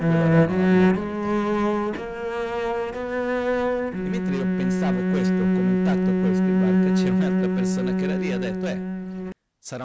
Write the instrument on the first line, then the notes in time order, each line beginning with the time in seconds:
cello
0.00 E3
0.49 F#3
0.94 G#3
1.96 A#3
2.93 B3
3.93 F#3